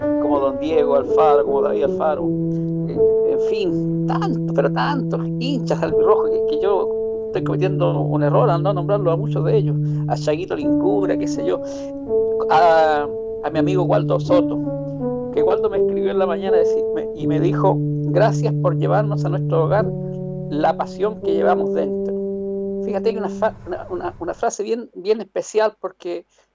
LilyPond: \new Staff \with { instrumentName = "tuba" } { \time 4/4 \tempo 4 = 82 d'8 cis'8 b8 a8 gis8 fis8 e4 | a4 e2. | a2 d2~ | d2~ d8 d'4 cis'8~ |
cis'8 a2 d4 d'8 | cis'8 b8 a8 g4 a4 d8~ | d2. fis4~ | fis4 g2. | }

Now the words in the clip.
como don Diego Alfaro, como David Alfaro. Eh, en fin, tantos, pero tantos hinchas albirrojos que, que yo estoy cometiendo un error al no nombrarlo a muchos de ellos. A Chaguito Lincura, qué sé yo. A, mi amigo Waldo Soto, que Waldo me escribió en la mañana y me dijo, gracias por llevarnos a nuestro hogar la pasión que llevamos dentro. Fíjate que una, una- una frase bien, bien especial porque